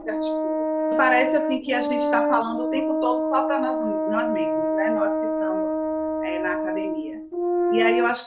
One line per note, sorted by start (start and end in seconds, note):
0.00 1.62 D#4
1.65 2.44 D4
2.44 7.30 D#4
7.32 8.10 F4